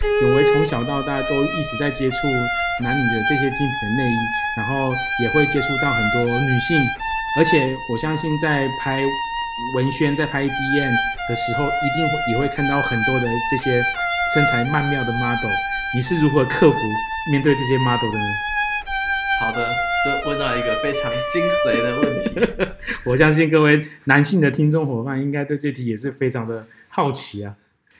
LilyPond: \new Staff \with { instrumentName = "violin" } { \time 4/4 \tempo 4 = 86 gis'4 dis''2 f''4 | g''4 gis''2 g''4 | f''4 g''4 a''4 ais''4~ | ais''2. g''4 |
f''2 g''4 a''8 g''8 | f''4 g''2 a''4~ | a''4 ais''4 gis''4 g''4 | f''4 dis''4 d''2 | }